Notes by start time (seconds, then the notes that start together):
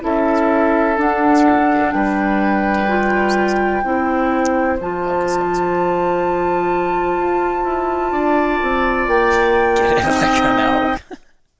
0.00 C#4 E4 A4 E5
0.95 D4 F#5
1.91 G3 B4 G5
2.87 F4
3.83 C4 E4 C5
4.80 F3 F4 A5
7.18 F4
7.64 E4
8.11 D4 D5
8.62 C4
9.07 A#3 G5
10.02 C4 D#4 D#5